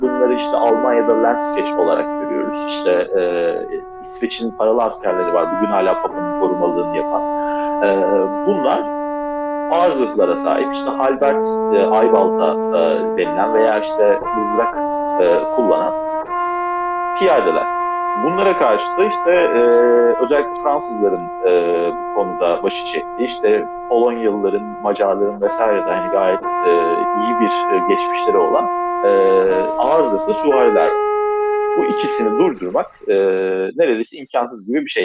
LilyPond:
\new Staff \with { instrumentName = "trombone" } { \time 4/4 \tempo 4 = 59 d'2. fis'4~ | fis'4 e'4 d'2~ | d'2 cis'4 a4~ | a4 d'8 dis'8 f'8 d'8 dis'4 |
f'2. e'4 | f'1~ | f'4 e'4 f'2~ | f'4 dis'4 gis'2 | }